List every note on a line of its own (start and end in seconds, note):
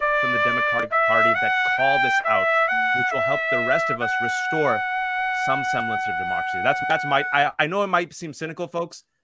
0.00 0.89 D5
0.91 1.34 E5
1.34 1.78 F#5
1.78 2.22 G5
2.23 2.68 E5
2.68 3.11 F#5
3.11 3.99 E5
3.99 7.54 F#5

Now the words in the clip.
from the Democratic Party that call this out, which will help the rest of us restore some semblance of democracy. That's that's my I, I know it might seem cynical, folks,